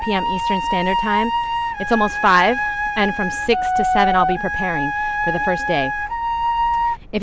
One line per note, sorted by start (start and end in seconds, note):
0.00 1.74 A#5
1.74 3.47 G#5
3.49 4.34 F#5
4.34 6.08 G#5
6.08 6.95 A#5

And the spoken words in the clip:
p.m. Eastern Standard Time. It's almost 5, and from 6 to 7, I'll be preparing for the first day. If